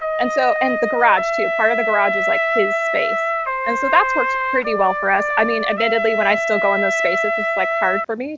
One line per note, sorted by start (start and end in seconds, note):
0.00 1.15 D#5
1.15 3.46 E5
3.46 4.61 C5
4.63 5.77 D5
5.77 8.05 E5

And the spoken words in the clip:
And so, and the garage too. Part of the garage is like his space. And so that's worked pretty well for us. I mean, admittedly, when I still go in those spaces, it's like hard for me